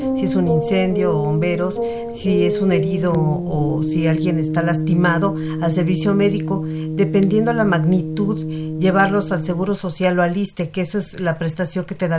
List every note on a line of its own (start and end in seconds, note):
0.00 0.44 C4
0.46 0.89 A#3
0.89 1.75 G#3
1.75 2.19 A#3
2.25 2.68 G#3
2.68 3.10 G3
3.10 3.55 F3
3.55 9.71 D#3